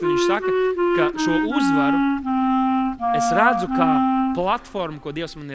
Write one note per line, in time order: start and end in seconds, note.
0.00 0.37 F4
0.39 0.74 F#4
0.74 1.11 F4
1.13 1.47 D#4
1.47 2.20 C#4
2.22 2.95 C4
2.98 3.66 A#3
3.66 4.39 C4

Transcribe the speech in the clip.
ka viņš saka, ka šo uzvaru es redzu kā platformu, ko Dievs man